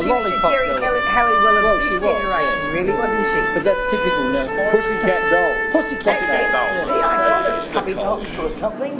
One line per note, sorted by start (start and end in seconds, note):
0.00 0.80 E5
0.80 2.00 D5
2.00 2.82 C#5
2.87 3.64 A4
3.64 4.45 B4
4.47 6.04 A4
6.04 6.86 G#4
6.87 7.68 E4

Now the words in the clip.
A she was the lollipop Geri girl. Halli- Halliwell of Well, this was, generation, yeah. really, wasn't she? But that's typical Nelson. Pussycat Dolls. Pussycat That's Pussycat it. Dolls. See, I told her it was puppy dogs or something.